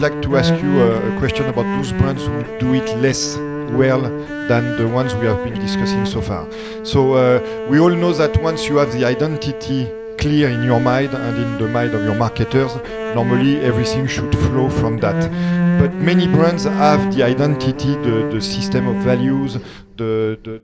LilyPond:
\new Staff \with { instrumentName = "cello" } { \time 4/4 \tempo 4 = 98 d8 e8 fis8 g8 a8 g8 fis8 d8 | a4 d2 d'4 | b4 g4 a2~ | a1~ |
a4 d'4 cis'4 d'4 | ais4 a8 g8 a4 d4~ | d8 e8 f4 fis4 g4 | c4 d4 g2 | }